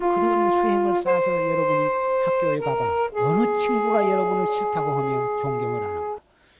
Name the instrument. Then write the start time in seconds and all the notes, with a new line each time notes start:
saxophone
0.00 F4
1.04 C5
2.58 A#4
3.11 G#4